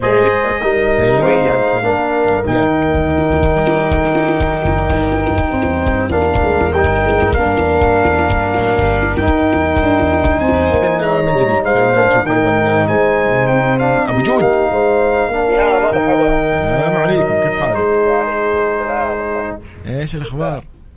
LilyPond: <<
  \new Staff \with { instrumentName = "trumpet" } { \time 4/4 \tempo 4 = 98 dis''2 f''2 | g''1~ | g''2 f''4 g''4 | f''2. g''4~ |
g''4 gis''4 ais''4 f''4 | g''4 gis''4 g''8 f''8 dis''8 f''8~ | f''2 g''2 | dis''4 c''2. | }
  \new Staff \with { instrumentName = "horn" } { \time 4/4 c''4 ais'4 c''4 ais'4~ | ais'1~ | ais'4 c''4 ais'2~ | ais'1~ |
ais'4 c''4 cis''4 c''4 | ais'4 c''2 g'4 | c''4 ais'2.~ | ais'4 gis'2. | }
  \new Staff \with { instrumentName = "trombone" } { \time 4/4 gis'4 dis'2 d'4 | dis'1~ | dis'2 d'4 dis'4 | d'2. dis'4~ |
dis'2.~ dis'8 d'8 | dis'2~ dis'8 d'8 dis'4~ | dis'4 d'4 dis'2~ | dis'1 | }
  \new Staff \with { instrumentName = "tuba" } { \time 4/4 gis4 g4 gis4 ais4 | dis1 | dis'4 c'4 ais8 gis8 g8 gis8 | ais2. dis'4 |
d'4 c'8 ais8 gis8 g8 gis8 ais8 | dis4 gis4 c'4. ais8 | gis4 ais4 dis2 | fis4 gis2. | }
>>